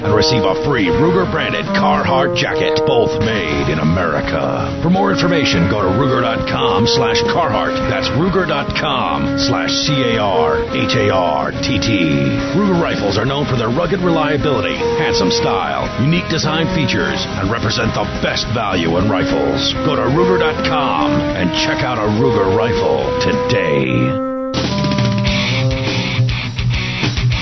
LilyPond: \new Staff \with { instrumentName = "bassoon" } { \time 4/4 \tempo 4 = 73 dis4 ais8 gis8 g8 f8 dis4 | gis4 cis4 cis'4 c'4 | ais4 c'4 gis4 cis'4 | c'8 ais8 c'4 cis'2 |
gis4 cis'8 c'8 ais4 gis4 | fis4 gis2 cis'4 | c'8 ais8 c'8 d'8 dis'4 ais4 | b4 c'4 g4 c4 | }